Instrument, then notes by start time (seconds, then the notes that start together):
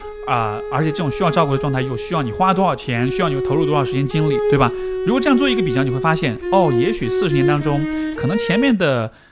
viola
0.00 G#4
2.94 F#4
4.09 G#4
4.65 F#4
6.40 F4
7.01 F#4
7.28 F4
7.59 D#4
8.16 A#4